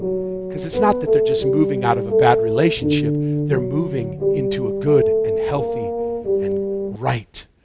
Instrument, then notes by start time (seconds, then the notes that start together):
tuba
0.00 F#3
0.73 B3
1.05 A3
1.40 G3
2.08 A3
2.81 D3
3.49 F#3
4.19 G3
4.85 A3
5.57 A#3
6.24 G3